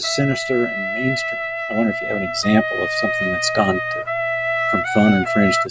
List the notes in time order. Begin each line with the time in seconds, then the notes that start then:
0.03 E5
2.42 D#5
4.05 E5
4.84 F#5
5.25 E5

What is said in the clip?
sinister and mainstream." I wonder if you have an example of something that's gone to from fun and fringe to